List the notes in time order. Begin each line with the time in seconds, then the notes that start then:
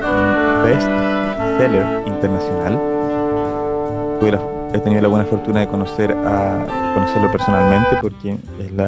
0.00 B3 D4 F#4 D5
0.34 A3
0.68 G3 B4 E5
1.35 A3 C#4 A4
2.01 D3 D4 F#5
6.03 D4
6.68 C4 A5
7.37 B3 B4 G5